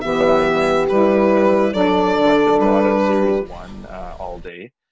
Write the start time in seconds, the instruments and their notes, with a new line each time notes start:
0.00 bassoon E3, saxophone B3, horn G4, violin E5
0.89 bassoon G3, saxophone E4, violin B4
1.72 bassoon F#3, saxophone D4, horn A4, violin D5
2.17 bassoon D3
2.58 bassoon G3, violin B4
3.05 horn G4